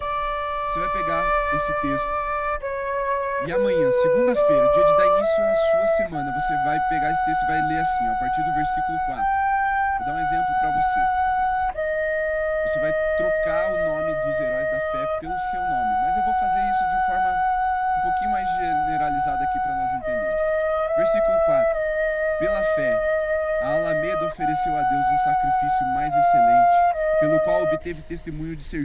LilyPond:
\new Staff \with { instrumentName = "flute" } { \time 4/4 \tempo 4 = 69 d''2. cis''4 | b'4 d''4 e''4 fis''4~ | fis''2~ fis''8 g''4 fis''8~ | fis''4. dis''2~ dis''8~ |
dis''4. fis''2~ fis''8~ | fis''2. dis''4 | e''4 dis''2. | fis''2 f''4 dis''4 | }